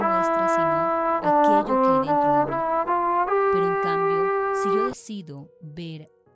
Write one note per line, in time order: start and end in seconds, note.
0.00 1.23 E4
1.23 1.64 D4
1.67 2.05 C4
2.05 2.47 D4
2.47 2.87 E4
2.87 3.27 F4
3.27 4.91 G4